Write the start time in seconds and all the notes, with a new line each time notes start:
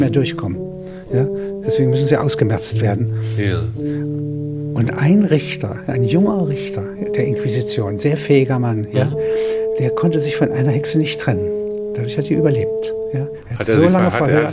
0.00 E3
0.53 F#3
1.09 G3
1.63 A3
2.70 A2
3.75 D3
4.82 F#3
5.90 G3
6.96 G#3
9.11 A3
11.26 G#3
12.32 A3